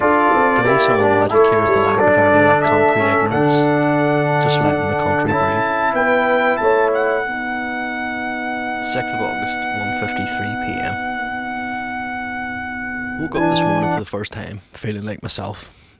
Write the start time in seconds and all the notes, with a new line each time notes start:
0.00 D4 F4 A4 D5
0.35 C4
0.64 A#3 E4 G4
0.99 D4
1.29 A3 E4 A4 C#5
1.66 G3
1.98 F#3 D4 D5
2.32 D3
2.61 A3 E5
2.97 C#4
3.30 D3 D4 F#5
4.62 D4
5.27 C#4 E4 A5
5.93 B3 B4 G5
6.56 A3 C#5 A5
6.93 F#5
7.23 B3 D#4 B4
13.34 E3 D4 G#5
13.83 F#5